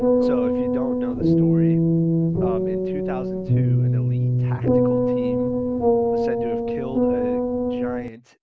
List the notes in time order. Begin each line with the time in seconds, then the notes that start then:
0.00 B3
1.20 E3
2.35 F#3
3.48 B2
4.65 B3
5.80 A#3
6.94 B3